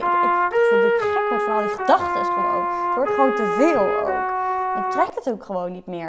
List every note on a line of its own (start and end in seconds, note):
0.01 0.51 F4
0.51 1.00 A#4
1.00 1.76 G#4
1.78 2.00 F#4
2.00 3.01 F4
3.05 4.06 G#4
4.06 5.08 F#4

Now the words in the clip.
Ik, ik heb het gevoel dat ik gek word van al die gedachten gewoon. Het wordt gewoon te veel ook. Ik trek het ook gewoon niet meer.